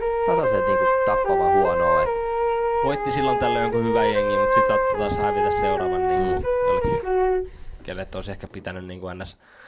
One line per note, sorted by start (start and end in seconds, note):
0.00 0.41 A#4
0.42 1.25 C5
1.25 1.64 G4
1.64 2.05 C5
2.05 2.88 A#4
2.88 3.71 G#4
3.71 4.13 A#4
4.14 4.94 C5
4.94 5.76 G#4
5.76 6.39 F#4
6.43 6.81 B4
6.81 7.01 A#4
7.02 7.44 F#4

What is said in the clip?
tasaisen niin kuin tappavan huonoa. Että Voitti silloin tällöin jonkun hyvä jengi, mutta sitten saattoi taas hävitä seuraavan niin kuin, mm. jollekin, kelle olisi ehkä pitänyt niin kuin ns.